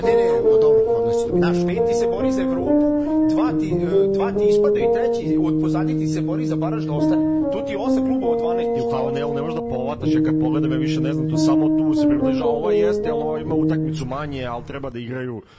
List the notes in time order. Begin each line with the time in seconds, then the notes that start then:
0.02 A#3
0.43 A3
0.86 A#3
1.31 F3
1.75 A#3
2.19 C4
2.66 D4
3.06 D#4
3.47 D#3
3.70 F3
3.90 G3
4.34 G#3
4.79 A#3
5.21 D#3
6.98 D#4
7.41 C#4
7.83 C4
8.22 A#3
10.02 D#3
11.32 D#4
11.96 D4
12.20 C4
12.41 A#3
12.62 G#3
13.03 A#3
13.48 D#3